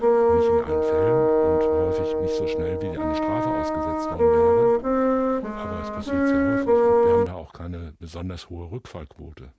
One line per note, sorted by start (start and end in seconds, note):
0.00 0.62 A#3
0.66 2.95 D#3
2.95 4.17 D#4
4.17 4.79 A#3
4.82 5.42 C4
5.42 6.03 G#3
6.05 6.65 C#4
6.65 7.27 A#3